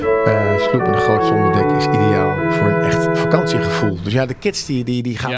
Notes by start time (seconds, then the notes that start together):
0.00 A3 E4 C#5 E5
0.39 G#3 B4
0.78 F#3 F#4 A4 D5
1.18 E3 C#5
1.58 D3 B4
2.37 E3 E4 G#4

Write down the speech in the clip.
Eh, sloep met een groot zonderdek is ideaal voor een echt vakantiegevoel. Dus ja, de kids die, die, die gaan Ja.